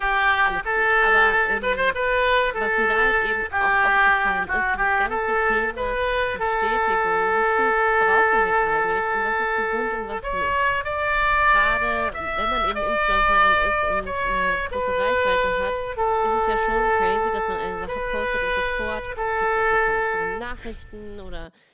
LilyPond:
\new Staff \with { instrumentName = "oboe" } { \time 4/4 \tempo 4 = 94 g'4 a'4. b'16 c''16 b'4 | a'4. g'4. fis'8 g'8 | a'4 b'4 a'2~ | a'1 |
cis''4 d''2 e''4 | d''2 cis''4 b'4~ | b'4 a'2. | b'2 a'2 | }